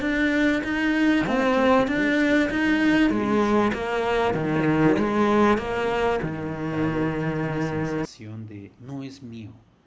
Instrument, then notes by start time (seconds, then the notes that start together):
cello
0.00 D4
0.64 D#4
1.26 C4
1.87 D4
2.49 D#4
3.10 G#3
3.73 A#3
4.34 D#3
4.97 G#3
5.58 A#3
6.22 D#3